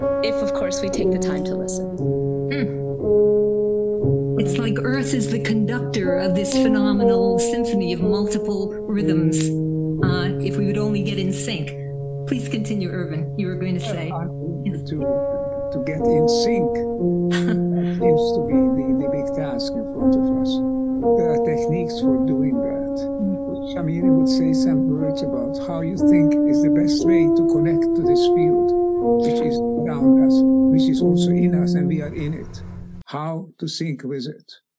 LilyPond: \new Staff \with { instrumentName = "tuba" } { \time 4/4 \tempo 4 = 60 cis'4 fis4 cis4 gis4 | cis2 cis'8 c'8 ais4 | gis4 dis4 cis2~ | cis2. cis'4 |
ais4 f4 ais8 c'8 cis'4 | c'4 ais4 c'8 cis'4. | c'4 cis'4 d'4 e'4 | f'4 ais4 c'4 f4 | }